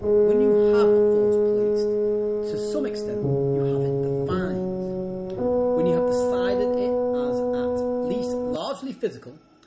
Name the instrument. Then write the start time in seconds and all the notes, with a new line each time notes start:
tuba
0.01 G#3
3.22 C#3
4.30 F#3
5.37 B3